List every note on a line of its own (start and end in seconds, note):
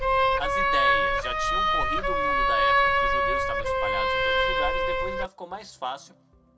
0.00 0.41 C5
0.41 1.22 C#5
1.22 2.02 D#5
2.02 3.64 C#5
3.64 5.26 C5